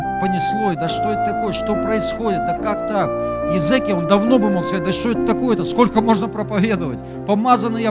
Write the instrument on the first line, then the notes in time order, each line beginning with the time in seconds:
flute
0.00 G5
0.75 F5
1.46 E5
2.21 F5
2.61 E5
2.93 D5
4.38 C5